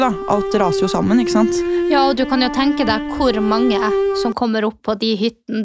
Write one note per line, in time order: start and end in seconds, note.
0.00 1.06 G4
1.06 2.15 F4
2.18 3.25 D4
3.25 4.32 G4